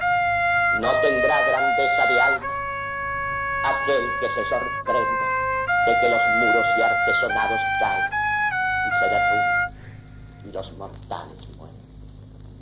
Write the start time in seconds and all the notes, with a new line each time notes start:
0.00 F5
0.82 D#5
1.57 F5
2.41 C#5
4.86 C5
5.67 F5
7.28 G5
8.10 G#5
8.51 F#5
8.90 F5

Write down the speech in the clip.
no tendrá grandeza de alma aquel que se sorprenda de que los muros y artesonados caen y se derrumban y los mortales mueren.